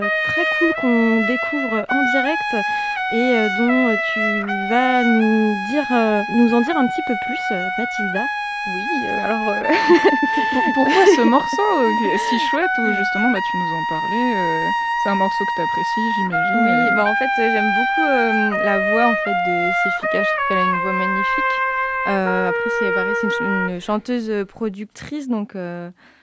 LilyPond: \new Staff \with { instrumentName = "trumpet" } { \time 4/4 \tempo 4 = 81 dis''4 e''4. fis''8 gis''4 | fis''4 e''4 fis''4 gis''4~ | gis''4 fis''2 gis''4~ | gis''4 a''2 ais''4~ |
ais''4 fis''4 ais''2~ | ais''2 f''4 g''4~ | g''4 dis''4 f''4 dis''8 cis''8 | c''2 ais'2 | }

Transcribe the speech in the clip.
très cool qu'on découvre en direct et dont tu vas nous, dire, nous en dire un petit peu plus, Mathilda. Oui, euh, alors euh, Pour- pourquoi ce morceau euh, si chouette où justement bah, tu nous en parlais C'est un morceau que tu apprécies, j'imagine. Oui, et- bah en fait, j'aime beaucoup la voix en fait de Sifika. Je trouve qu'elle a une voix magnifique. Euh, après, c'est pareil, c'est une, ch- une chanteuse productrice, donc euh,